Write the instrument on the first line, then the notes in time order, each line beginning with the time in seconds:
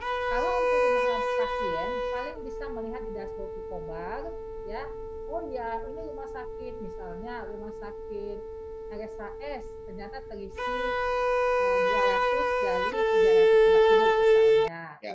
violin
0.00 B4
2.34 A4
10.58 B4
12.92 A4